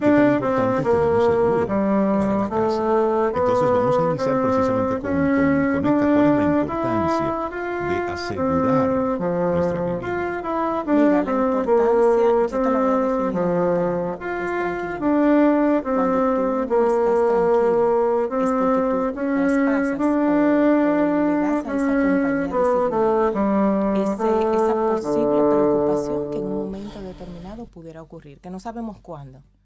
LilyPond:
\new Staff \with { instrumentName = "bassoon" } { \time 4/4 \tempo 4 = 72 d'8 c'8 ais4 g4 a4 | b4 c'4 cis'4 d'4 | e'4 f'4 c'4 f4 | f'8 e'8 d'8 c'8 ais4 c'4 |
f4 f'4 d'4 c'4 | ais2 c'4 cis'4 | d'2 cis'4 b8 a8 | g4 a4 d2 | }